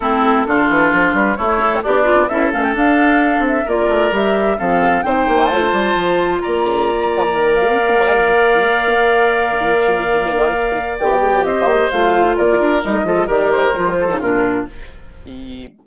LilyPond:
<<
  \new Staff \with { instrumentName = "flute" } { \time 4/4 \tempo 4 = 131 a'2~ a'8 b'8 cis''4 | d''4 e''8 f''16 g''16 f''4. e''8 | d''4 e''4 f''4 g''4 | a''2 ais''2~ |
ais''8 f''2.~ f''8~ | f''1 | g''4 dis''4 f''4 d''4 | dis''4 d''8 c''4. ais'4 | }
  \new Staff \with { instrumentName = "oboe" } { \time 4/4 e'4 f'2 e'4 | d'4 a'2. | ais'2 a'4 c''4~ | c''2 d''2~ |
d''1~ | d''1~ | d''4 c''2 ais'4~ | ais'8 a'8 ais'4. a'8 f'4 | }
  \new Staff \with { instrumentName = "clarinet" } { \time 4/4 c'4 d'2 a8 a'8 | g'8 f'8 e'8 cis'8 d'2 | f'4 g'4 c'4 dis'4 | f'1 |
ais'1~ | ais'1 | g'2 f'2 | dis'8 f'8 g'4 f'8. dis'16 d'4 | }
  \new Staff \with { instrumentName = "bassoon" } { \time 4/4 a4 d8 e8 f8 g8 a4 | b4 cis'8 a8 d'4. c'8 | ais8 a8 g4 f4 c'8 ais8 | a8 g8 f4 ais2~ |
ais1~ | ais1 | b4 c'8 ais8 a4 ais8 d'8 | g8 f8 dis4 f4 ais,4 | }
>>